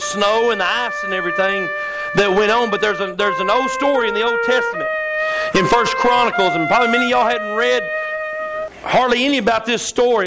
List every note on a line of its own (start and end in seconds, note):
0.00 3.15 D5
3.18 3.94 C5
3.94 4.73 A#4
4.73 5.52 D#5
5.54 6.31 C5
6.31 7.10 F5
7.12 8.68 D#5